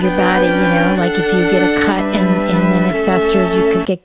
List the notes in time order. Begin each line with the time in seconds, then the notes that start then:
0.00 B3 D4 B4 G5
0.48 C#4
0.97 D4 A4 F#5
1.92 G3 B4 E5
2.90 A3 C#4 A4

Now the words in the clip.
your body. You know, like if you get a cut and and then it festers, you could get